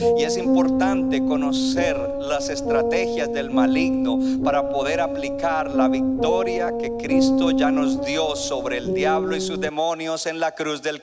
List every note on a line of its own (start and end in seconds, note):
0.00 0.43 A#3
0.43 1.76 C4
1.77 2.65 C#4
2.65 3.52 A#3
3.52 4.40 C4
4.42 5.73 C#4
5.73 6.17 C4
6.18 7.06 A#3
7.08 7.94 C4
7.94 8.82 C#4
8.84 9.69 F#3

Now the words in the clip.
Y es importante conocer las estrategias del maligno para poder aplicar la victoria que Cristo ya nos dio sobre el diablo y sus demonios en la cruz del